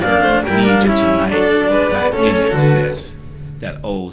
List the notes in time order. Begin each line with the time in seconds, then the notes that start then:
0.00 A#3 D4 D5 F5
0.22 A3 C5
0.44 G3 E4 A#4 G5
0.63 D4 F5
0.86 C#4 E4 E5
1.28 F#3 D4 A4 D5
1.69 G#3 B4
1.91 B3
2.11 A3 C#4 A4 C#5
2.50 D3 F#4 B4